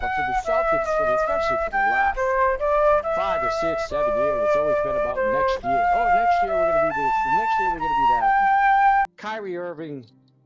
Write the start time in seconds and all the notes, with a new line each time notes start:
0.00 F#5
0.44 E5
0.85 D#5
1.26 E5
1.71 G5
2.15 C5
2.59 D5
3.03 E5
3.90 D5
5.15 C5
5.63 F5
6.47 E5
6.90 A5
7.79 A#5
8.21 G5